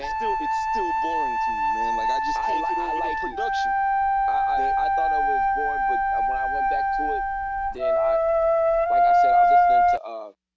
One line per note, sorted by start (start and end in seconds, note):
0.00 3.31 A5
3.31 7.75 G5
7.78 8.86 E5
8.86 9.97 F5